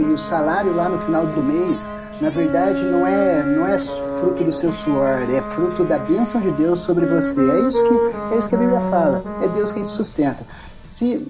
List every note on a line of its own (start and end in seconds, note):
0.00 2.31 G#3
2.33 3.85 C#4
3.85 4.61 C#3
4.65 6.95 G#3
6.95 7.34 C#4
7.35 7.72 C4
7.72 8.10 A#3
8.11 8.49 G#3
8.49 9.23 F#3
9.23 10.00 G#3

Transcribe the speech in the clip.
e o salário lá no final do mês, na verdade não é, não é fruto do seu suor, é fruto da bênção de Deus sobre você. É isso que, é isso que a Bíblia fala. É Deus quem te sustenta. Se,